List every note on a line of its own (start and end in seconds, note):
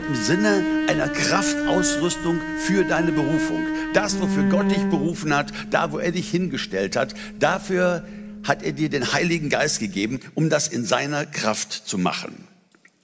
0.00 1.02 D#4
1.02 2.03 D4
2.03 4.07 D#4
4.08 5.08 G3
5.08 10.16 G#3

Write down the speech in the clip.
im Sinne einer Kraftausrüstung für deine Berufung. Das, wofür Gott dich berufen hat, da, wo er dich hingestellt hat, dafür hat er dir den Heiligen Geist gegeben, um das in seiner Kraft zu machen.